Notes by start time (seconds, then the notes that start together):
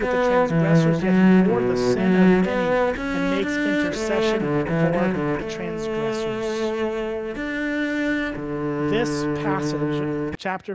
0.01 B3
0.49 E3
1.01 F#3
1.48 B2
1.96 F#3
2.44 B3
2.96 C#4
3.42 D4
3.94 A3
4.41 D3
4.69 E3
4.95 F#3
5.14 D3
5.40 A3
7.35 D4
8.36 D3